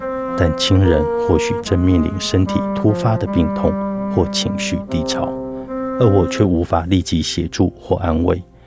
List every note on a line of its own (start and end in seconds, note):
0.00 0.81 C4
0.82 1.63 A#3
1.64 2.45 G#3
2.45 2.85 G3
2.85 3.24 F3
3.24 4.86 G3
4.86 5.66 C3
5.66 6.47 C4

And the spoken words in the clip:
但亲人或许正面临身体突发的病痛或情绪低潮，而我却无法立即协助或安慰，